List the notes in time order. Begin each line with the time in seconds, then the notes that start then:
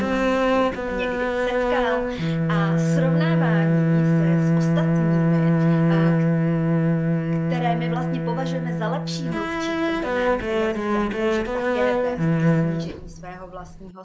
0.00 C4
0.74 B3
2.18 E3
9.32 E4
10.03 B3
10.41 A3
10.75 G#3
11.12 A3
11.45 B3
12.17 E3